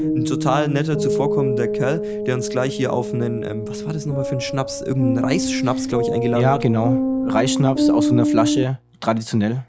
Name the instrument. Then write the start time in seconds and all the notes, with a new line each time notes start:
tuba
0.00 D#3
0.93 G#3
4.08 C#4
4.98 C4
5.91 A#3
6.82 C4
7.75 D4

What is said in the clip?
ein total netter, zuvorkommender Kerl, der uns gleich hier auf einen, ähm, was war das nochmal für ein Schnaps? Irgendeinen Reisschnaps, glaube ich, eingeladen ja, hat. Ja, genau. Reisschnaps aus so einer Flasche, traditionell.